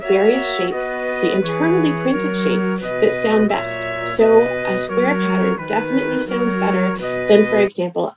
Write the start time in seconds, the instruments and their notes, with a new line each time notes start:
0.00 cello A#3, saxophone F#4, clarinet C#5, trumpet E5
0.71 cello B3, clarinet B4, trumpet D#5
1.41 cello E3, saxophone G#4, trumpet C#5
2.10 cello F#3, saxophone F#4, clarinet A#4
2.79 cello B2, clarinet B4, trumpet D#5
3.49 cello A#2, clarinet C#5, trumpet E5
4.17 cello B2, clarinet B4, trumpet D#5
4.88 cello F#3, clarinet A#4, trumpet C#5
5.57 cello D#3, trumpet B4, clarinet B4
6.26 cello F#3, clarinet A#4, trumpet C#5
6.98 cello B2, clarinet B4, trumpet D#5